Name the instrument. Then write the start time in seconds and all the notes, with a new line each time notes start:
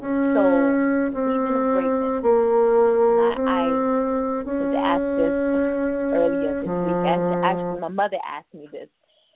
bassoon
0.00 C#4
1.13 C4
2.22 A#3
3.34 C4
4.44 C#4
6.65 F3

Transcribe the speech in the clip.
So, Legion of Greatness and I, I was asked this earlier this week. Actually, my mother asked me this.